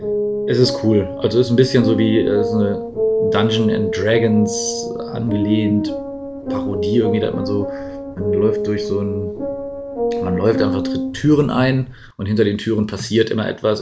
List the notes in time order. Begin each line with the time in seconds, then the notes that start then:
0.00 G#3
0.61 C#4
1.79 C4
2.34 A#3
2.94 A3
4.10 A#3
5.28 D#4
5.86 C#4
6.46 C4
6.72 G#3
7.02 A#3
7.32 C4
7.59 C#4
8.19 G#3
9.38 C#4
9.96 A#3
10.51 C4